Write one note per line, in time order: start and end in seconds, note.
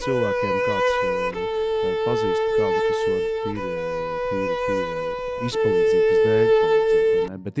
0.00 1.32 B4
1.33 3.54 A4
3.55 5.51 B4
5.51 7.28 A4